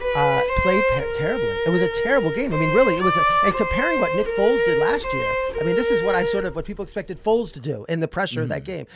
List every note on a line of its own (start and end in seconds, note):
0.00 0.49 B4
0.49 0.99 C5
0.99 2.50 A#4
2.51 3.00 C5
3.00 3.50 D5
3.53 4.25 C5
4.25 5.01 A#4
5.03 5.53 C5
5.53 6.54 A#4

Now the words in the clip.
Uh, played per- terribly. It was a terrible game. I mean, really, it was. A, and comparing what Nick Foles did last year, I mean, this is what I sort of what people expected Foles to do in the pressure of that game.